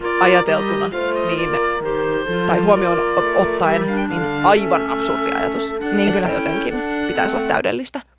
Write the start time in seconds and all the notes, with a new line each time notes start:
0.00 A#3 F4 A#4 D5
0.45 G3 G4 D#5
0.90 A3 F4 C5 F5
1.14 D#5
1.37 A#3 A#4 D5
1.80 D#3 G4 C5
2.25 F3 F4 A4
2.72 A#3 A#4 D5
3.19 A3
3.61 G3 G4 E5
3.87 D4 F5
3.96 G5
4.09 D3 A4 F5
4.54 A3 C#4 E5
5.78 D4 F#5
6.24 C#4 E4 G5
6.69 D4 F#5
7.11 A3 C4